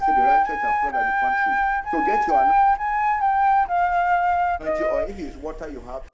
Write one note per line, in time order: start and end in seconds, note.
0.00 0.44 G5
0.44 0.90 G#5
0.91 1.84 G5
1.84 2.30 G#5
2.30 2.76 G5
2.77 3.21 G#5
3.21 3.67 G5
3.68 4.60 F5
4.62 5.09 D#5